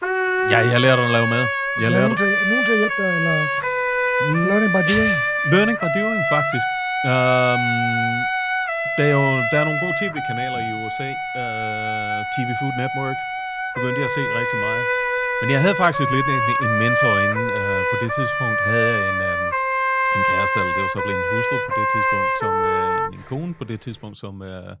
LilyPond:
\new Staff \with { instrumentName = "trumpet" } { \time 4/4 \tempo 4 = 83 fis'4 cis''2 d''4 | cis''4 b'4 d''2 | e''4 fis''2. | e''2 fis''2~ |
fis''2. b'4~ | b'2 cis''4 d''4 | b'4 d''2 c''4~ | c''4 b'4 c''4 a'4 | }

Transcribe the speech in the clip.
Ja, jeg lærte at lave mad. Jeg lærte... nogen, til, nogen til at hjælpe dig, eller learning by doing? Learning by doing, faktisk. Um, der er jo der er nogle gode tv-kanaler i USA. Uh, øh, TV Food Network begyndte jeg at se rigtig meget. Men jeg havde faktisk lidt en, en mentor inden. Uh, øh, på det tidspunkt havde jeg en, um, en kæreste, eller det var så blevet en hustru på det tidspunkt, som uh, en kone på det tidspunkt, som uh,